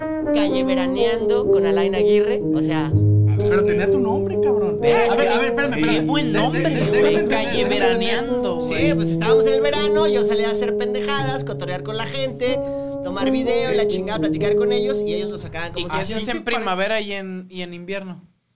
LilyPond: \new Staff \with { instrumentName = "tuba" } { \time 4/4 \tempo 4 = 125 dis'8 d'8 c'4 ais8 gis8 g4 | gis4 dis4 gis,4 gis4 | g4 gis4 ais2 | dis2~ dis16 gis4 cis'8 b16~ |
b16 ais4 b4 e4 a8.~ | a16 gis2. cis8.~ | cis2 cis'4. c'8 | ais8 gis8 fis8 dis8 gis2 | }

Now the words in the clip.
Calle Veraneando con Alain Aguirre, o sea, Pero tenía tu nombre, cabrón. A ver, a ver, espérame, Qué espérame. buen De- de- nombre, güey. Calle veraneando, Sí, güey. pues estábamos en el verano, yo salía a hacer pendejadas, cotorrear con la gente, tomar video y la chingada, platicar con ellos y ellos lo sacaban ¿Y como qué si hacías así- en primavera y en, y en invierno?